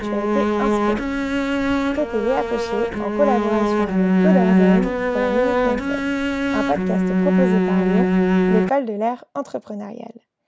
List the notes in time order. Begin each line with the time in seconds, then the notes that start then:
0.00 G#3
0.98 C#4
1.95 A#3
2.94 G#3
3.87 F#3
4.83 B3
5.78 C#4
6.75 F#3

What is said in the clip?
tu as été inspiré. C'était Léa Fauché en collaboration avec Coderzain pour la Minute Mindset, un podcast proposé par Lyon, l'école de l'ère entrepreneuriale.